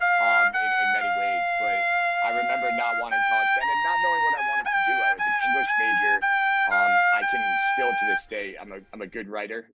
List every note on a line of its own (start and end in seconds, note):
0.00 0.52 F5
0.53 1.00 F#5
1.00 3.07 F5
3.10 3.60 G5
3.60 4.37 A#5
4.37 4.62 G#5
4.64 5.16 G5
5.17 5.41 G#5
5.41 5.67 G5
5.67 6.18 G#5
6.20 6.70 G5
6.70 7.21 F5
7.21 8.24 G5